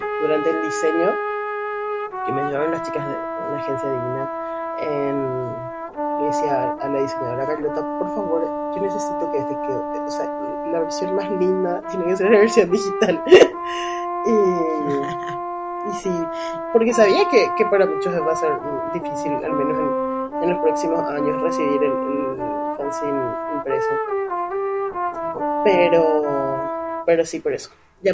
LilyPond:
\new Staff \with { instrumentName = "trombone" } { \time 4/4 \tempo 4 = 71 gis'2~ gis'8 fis'8 e'4~ | e'2. d'4 | e'4 d'2.~ | d'2 e'8 f'8 g'8 e'8 |
f'2. e'4 | f'4 g'8 f'8 e'8 d'8 c'4 | d'4 c'4. d'8 e'4 | a'8 g'16 f'16 g'8 f'16 e'16 d'4 e'4 | }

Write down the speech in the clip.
durante el diseño, que me ayudaron las chicas de una agencia divina, le decía a, a la diseñadora Carlota, por favor, yo necesito que este quede, o sea, la versión más linda tiene que ser la versión digital. y, y sí, porque sabía que, que para muchos va a ser mm, difícil, al menos en, en los próximos años, recibir el, el fanzine impreso. Sí. Pero, pero sí, por eso. Ya